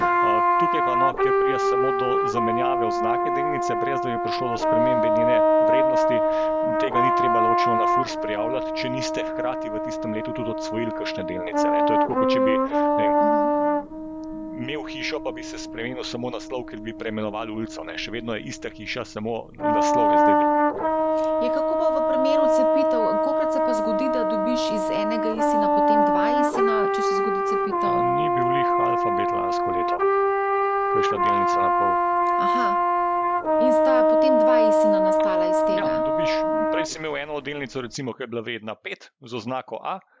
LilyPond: \new Staff \with { instrumentName = "trombone" } { \time 4/4 \tempo 4 = 52 f'4 g'4 f'2 | dis'2 f'4 dis'4~ | dis'2 d'8 c'8 d'4 | dis'1~ |
dis'4 d'4 dis'2~ | dis'2 d'4 g'4 | f'2 g'4 f'4~ | f'4 dis'2. | }